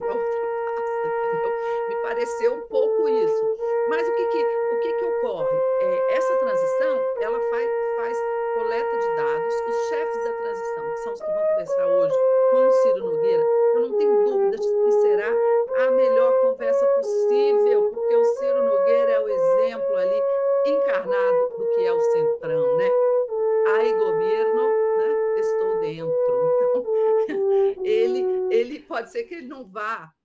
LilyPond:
\new Staff \with { instrumentName = "horn" } { \time 4/4 \tempo 4 = 67 ais'2. a'4 | ais'2 c''2 | ais'1~ | ais'8 dis''8 cis''8 c''4 ais'4 gis'8 |
g'16 gis'8. ais'8 c''4 cis''8 gis'4 | ais'8 cis''4 c''8 cis''4. b'8 | ais'4 b'4 a'2~ | a'4 b'4 a'8 g'8 fis'4 | }